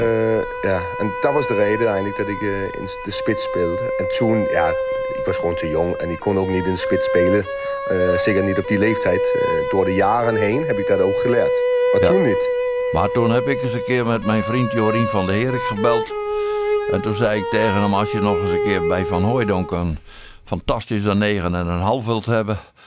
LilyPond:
\new Staff \with { instrumentName = "violin" } { \time 4/4 \tempo 4 = 97 b'1~ | b'4 c''2.~ | c''2 ais'4 c''4 | cis''2 b'2~ |
b'8 a'8 b'2.~ | b'2. cis''4~ | cis''4 b'8 a'8 gis'2 | ais'4 gis'2. | }